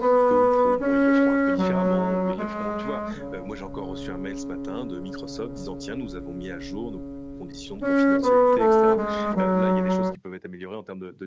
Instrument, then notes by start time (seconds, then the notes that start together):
bassoon
0.00 B3
0.79 C#4
1.57 F#3
2.37 G#3
3.14 C#3
7.81 C#4
8.22 B3
8.57 A3
8.96 G#3
9.35 F#3